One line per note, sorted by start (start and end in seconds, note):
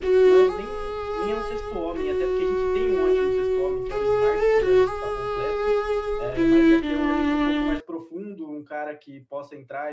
0.02 0.49 F#4
0.49 1.95 G#4
1.96 3.90 F#4
3.90 4.39 G#4
4.39 4.62 A4
4.62 4.86 F#4
4.86 6.33 G#4
6.37 6.82 E4
6.82 7.80 D4